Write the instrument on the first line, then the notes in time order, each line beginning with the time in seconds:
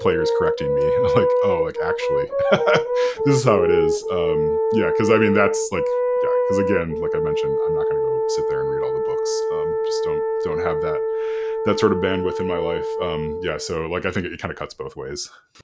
horn
0.00 A#4
0.57 B4
1.74 A#4
1.99 B4
2.29 C#5
2.57 A#4
2.84 B4
3.16 A4
3.42 G#4
4.02 A4
5.72 B4
6.88 A4